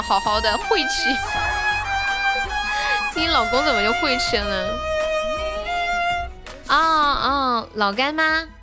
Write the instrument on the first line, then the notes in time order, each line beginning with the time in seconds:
violin
0.00 A#5
0.62 G5
1.26 G#5
1.84 G5
2.49 G#5
3.14 F5
4.41 D#5
5.64 F5